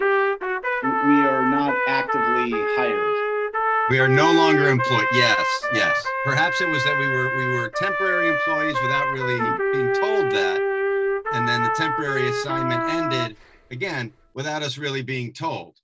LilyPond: \new Staff \with { instrumentName = "trumpet" } { \time 4/4 \tempo 4 = 144 g'4 fis'8 b'8 a'2 | b'4 a'4 gis'2~ | gis'8 a'4 g'2 c''8~ | c''4. d''4 c''4.~ |
c''2~ c''8 d''4.~ | d''4 c''4 b'8 a'8 g'4~ | g'2. a'4~ | a'4 gis'4 e'2 | }